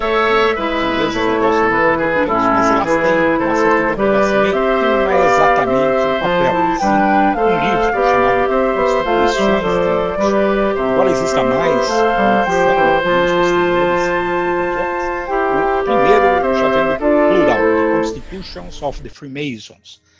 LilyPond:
<<
  \new Staff \with { instrumentName = "flute" } { \time 4/4 \tempo 4 = 106 e''2 cis''4 b'4 | a'4 b'4 c''4 d''4 | e''4 f''4 e''4 a''4 | g''4 f''2 e''4 |
f''8 e''8 d''2 e''4~ | e''4 f''4 g''4 a''4~ | a''2. g''4 | f''4 e''4 d''4 c''4 | }
  \new Staff \with { instrumentName = "oboe" } { \time 4/4 cis''4 b'4. a'4 gis'8 | e'4 gis'4 a'4 b'4 | c''4 d''4 c''2 | b'4 c''4 d''4 c''4~ |
c''2 b'4 c''4~ | c''1~ | c''1 | d''4 c''4 a'2 | }
  \new Staff \with { instrumentName = "clarinet" } { \time 4/4 a'4 e'2~ e'8. d'16 | cis'4 e'2 g'4~ | g'2. f'8 e'8 | d'4 a'4 g'2 |
f'8 g'8 a'4 g'2~ | g'4 a'4 g'4 f'4~ | f'2. g'4~ | g'2 f'4 e'4 | }
  \new Staff \with { instrumentName = "bassoon" } { \time 4/4 a4 gis4 a4 e4 | a,4 e4 a4 g4 | c'4 b4 c'4 f4 | g4 a4 b4 c'8 b8 |
a8 g8 f4 g4 c4 | c'8 b8 a8 g8 f8 e8 f4~ | f2 f'4 e'4 | b4 c'4 d'4 a4 | }
>>